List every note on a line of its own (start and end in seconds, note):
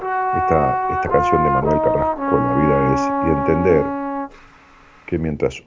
0.00 1.07 F#4
1.09 1.63 F4
1.65 2.16 D#4
2.16 4.31 C#4